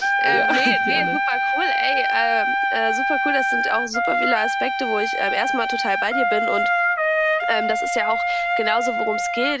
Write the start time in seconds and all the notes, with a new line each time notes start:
0.00 G5
3.93 F5
4.36 G5
6.10 F5
6.96 D#5
7.39 F5